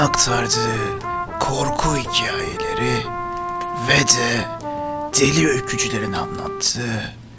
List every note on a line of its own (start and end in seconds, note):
0.02 0.27 F4
0.27 0.52 G4
0.52 0.75 A4
0.75 1.01 G4
1.02 1.28 F4
1.29 1.54 E4
1.54 1.79 D4
1.79 2.05 E4
2.05 2.28 F4
2.28 2.54 G4
2.55 3.04 A4
3.04 4.32 F4
4.36 4.61 E4
4.61 5.11 D4
5.11 6.65 G4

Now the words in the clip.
aktardığı korku hikayeleri ve de deli öykücülerin anlattığı